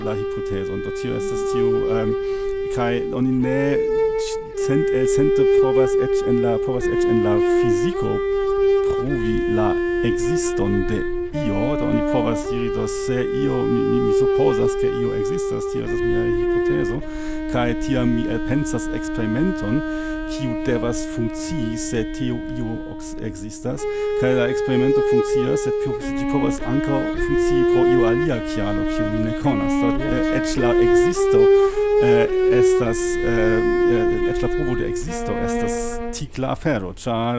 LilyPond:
\new Staff \with { instrumentName = "viola" } { \time 4/4 \tempo 4 = 53 g'2. a'4 | g'2 f'4 g'4 | f'2 d'4 g'4~ | g'2 f'4 dis'4~ |
dis'1~ | dis'4 gis'2 cis'8 dis'8 | f'4 dis'4 cis'8 dis'8 f'8 g'8 | gis'8 fis'8 f'2 ais4 | }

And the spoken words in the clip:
la hipotezon do tio estas tiu ähm, um, kaj oni ne cent el cente provas edge en la provas edge en la fisico provi la existon de io, da oni povas diri, do se io, mi, mi, mi supposas che io existas, tio estas mia hypoteso, cae tiam mi elpensas experimenton, kiu devas funkcii, se teo io existas, cae la experimento funkcias, et gi povas anca funkcii pro io alia chialo, kiu mi ne conas, do yes. la existo eh, estas, eh, la provo de existo estas artikla afero, char